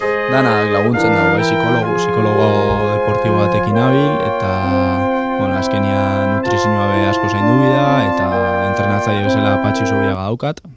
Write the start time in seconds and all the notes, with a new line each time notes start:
0.00 G#3 G#4 C5 D#5
0.92 E3 D4 A#4 F5
1.37 E4 G5
1.81 F3 F4 G#4 G#5
2.31 G3 A#4
2.77 G#3 C5
3.23 F3
3.68 A#3 C#5 G5
4.62 C4 C5
5.53 E4
6.42 F4 A5
6.92 E4
7.39 D4 D5
7.85 C4
8.30 A#3 G5
9.21 C4 E4 C5
9.72 A#4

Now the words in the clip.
danak laguntzen dago, bai, psikologo, psikologo deportibo batekin nabil, eta bueno, azkenia nutrizioa be asko zaindu bida, eta entrenatzaile bezala patxi zobiaga daukat,